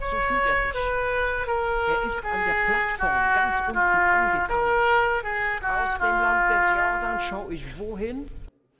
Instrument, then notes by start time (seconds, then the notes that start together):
oboe
0.00 C#5
0.74 B4
1.46 A#4
2.23 G#4
2.98 F#4
3.73 F4
4.48 A#4
5.23 G#4
5.61 F#4
5.99 F4